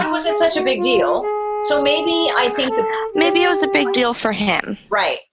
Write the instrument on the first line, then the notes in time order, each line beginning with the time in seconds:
saxophone
0.00 D#4
0.24 G#4
0.49 F#4
0.74 F4
1.19 G#4
2.66 A4
3.11 G4